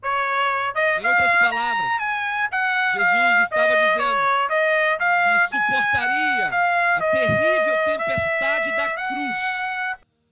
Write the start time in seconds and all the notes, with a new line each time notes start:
0.02 C#5
0.75 D#5
1.03 F5
1.51 A#5
1.99 G#5
2.51 F#5
2.98 F5
3.51 D#5
3.98 C#5
4.49 D#5
4.99 F5
5.51 G#5
6.00 F#5
6.51 F5
7.00 D#5
7.98 E5
8.96 F#5